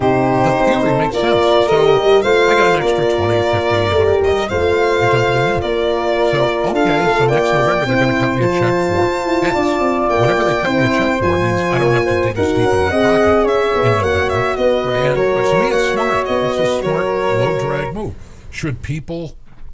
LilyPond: <<
  \new Staff \with { instrumentName = "violin" } { \time 4/4 \tempo 4 = 107 c''2 d''4 dis''4 | f''4 d''2~ d''8 dis''8 | f''2 d''2 | f''4 g''2 a''4~ |
a''2 g''2 | gis''2 fis''2 | e''4 fis''8 e''8 dis''4 cis''4 | fis''8 e''8 dis''4 cis''2 | }
  \new Staff \with { instrumentName = "flute" } { \time 4/4 g'4. a'8 ais'2 | c''4 ais'2. | c''2 ais'2 | a'4 d''4 c''2~ |
c''4 d''2 c''4~ | c''4 cis''8 c''8 ais'4 dis''4 | cis''2 b'4 ais'4 | cis''4. b'8 ais'2 | }
  \new Staff \with { instrumentName = "horn" } { \time 4/4 dis'2 f'4 g'4 | f'2. g'4 | f'1~ | f'2 e'4 f'4~ |
f'2. e'4 | f'2 fis'4 gis'4~ | gis'4 fis'2.~ | fis'1 | }
  \new Staff \with { instrumentName = "tuba" } { \time 4/4 c4 c'4 ais4 a8 g8 | a4 ais2 a8 g8 | a2 ais2 | d'8 a8 ais4 c'4 f4 |
f'8 e'8 d'8 c'8 ais4 c'4 | f4 ais4 dis'8 cis'8 c'4 | cis'8 b8 ais4 b4 fis4 | ais4 b4 fis2 | }
>>